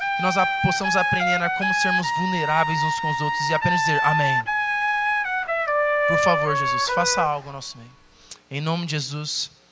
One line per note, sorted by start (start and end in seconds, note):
0.00 0.81 G5
0.82 1.19 G#5
1.19 1.39 F5
1.43 1.61 F#5
1.61 2.01 G#5
2.03 3.61 A#5
3.61 4.42 A5
4.45 5.24 G#5
5.24 5.45 F#5
5.47 5.66 E5
5.66 6.46 D5
6.46 6.87 C#5
6.88 7.28 B4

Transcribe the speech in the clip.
Que nós possamos aprender a como sermos vulneráveis uns com os outros e apenas dizer amém. Por favor, Jesus, faça algo no nosso meio. Em nome de Jesus,